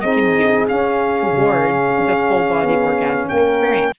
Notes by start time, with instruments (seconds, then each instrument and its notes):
0.00 tuba C4, trombone D#4, horn G#4, trumpet D#5
0.68 trombone C#4, tuba C#4, trumpet F5
1.31 tuba C#3
1.97 tuba C#4
2.62 tuba B3
3.28 tuba A#3, horn A#4, trumpet G5